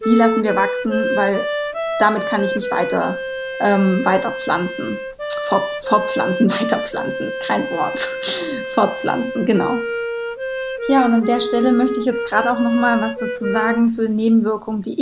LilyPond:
\new Staff \with { instrumentName = "clarinet" } { \time 4/4 \tempo 4 = 139 a'4 b'4 c''4 d''4 | e''4 d''8 c''8 b'4 c''4~ | c''1 | d''4. c''4. d''4 |
c''1~ | c''2 ais'2 | c''4 ais'4 gis'2 | ais'8 c''8 cis''4. b'8 ais'4 | }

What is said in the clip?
die lassen wir wachsen, weil damit kann ich mich weiter, ähm, weiter pflanzen. Fort, fortpflanzen, weiterpflanzen ist kein Wort. fortpflanzen, genau. Ja, und an der Stelle möchte ich jetzt gerade auch noch mal was dazu sagen zu den Nebenwirkungen, die